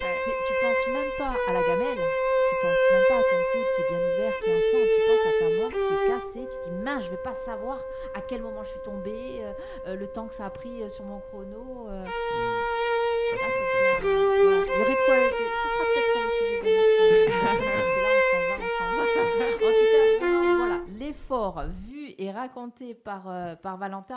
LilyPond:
\new Staff \with { instrumentName = "violin" } { \time 4/4 \tempo 4 = 92 c''2 b'4 c''4~ | c''2~ c''8. a'4~ a'16~ | a'8. g'4 c''2~ c''16~ | c''1~ |
c''2~ c''8 ais'4.~ | ais'8 c''4 g'4 c''4 ais'8~ | ais'4. a'4 ais'8 c''4~ | c''8 ais'4. a'4 f'4 | }